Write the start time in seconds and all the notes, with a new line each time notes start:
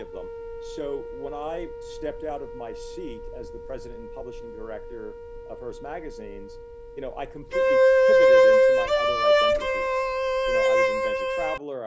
0.00 A#4
7.51 C5
8.87 D5
9.60 C5